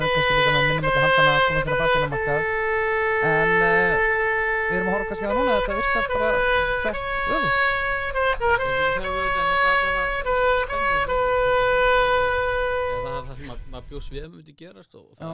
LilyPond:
\new Staff \with { instrumentName = "oboe" } { \time 4/4 \tempo 4 = 145 b'2 c''2 | b'4 a'2.~ | a'1~ | a'8. b'4 cis''4 b'4~ b'16~ |
b'8. cis''2. c''16~ | c''16 ais'8 c''4 cis''2~ cis''16~ | cis''8. b'4 cis''4 b'4~ b'16~ | b'1 | }